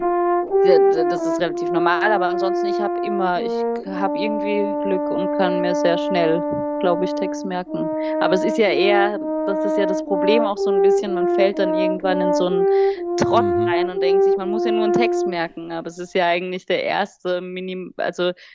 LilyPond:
\new Staff \with { instrumentName = "horn" } { \time 4/4 \tempo 4 = 125 f'4 g'4 f'8 e'8 f'4~ | f'2. ais4 | d'1~ | d'1 |
dis'2 f'4 dis'4~ | dis'4 d'4 g'4 f'4 | dis'4 d'4 g'4 f'4~ | f'4 g'4 f'2 | }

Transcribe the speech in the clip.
das ist relativ normal, aber ansonsten, ich habe immer, ich habe irgendwie Glück und kann mir sehr schnell, glaube ich, Text merken. Aber es ist ja eher, das ist ja das Problem auch so ein bisschen, man fällt dann irgendwann in so einen Trott mhm. rein und denkt sich, man muss ja nur einen Text merken, aber es ist ja eigentlich der erste Minim, also